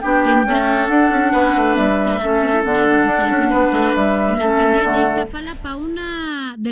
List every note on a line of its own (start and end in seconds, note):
0.00 0.45 B3
0.00 0.46 D4
0.00 0.46 G4
0.00 0.87 G5
0.45 0.88 A3
0.45 0.88 C#4
0.45 1.32 A4
0.87 2.19 D4
0.87 1.10 D4
0.87 1.75 F#5
1.10 1.32 C#4
1.32 1.55 B3
1.32 2.19 B4
1.56 1.76 A3
1.75 2.20 G3
1.75 2.62 E5
2.21 2.64 A3
2.21 2.64 C#4
2.21 3.49 A4
2.64 3.06 D3
2.64 4.39 D4
2.64 3.95 F#5
3.06 3.28 D4
3.30 3.52 C#4
3.49 3.71 B3
3.49 4.37 B4
3.71 3.93 A3
3.95 4.38 G3
3.95 4.82 E5
4.38 4.82 A3
4.38 4.83 C#4
4.38 5.27 A4
4.82 5.26 D3
4.82 5.26 A3
4.82 5.26 F#5